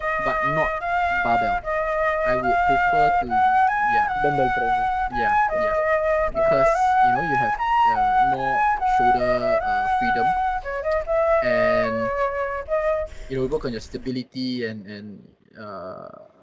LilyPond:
\new Staff \with { instrumentName = "flute" } { \time 4/4 \tempo 4 = 147 dis''2 f''2 | dis''2 f''2 | fis''4 gis''4 fis''2~ | fis''8 gis''4 dis''2 e''8~ |
e''8 fis''4 gis''4 ais''4 fis''8~ | fis''8 gis''4 fis''4 dis''8 e''8 fis''8~ | fis''2 cis''8 dis''8 e''4 | dis''4 cis''2 dis''4 | }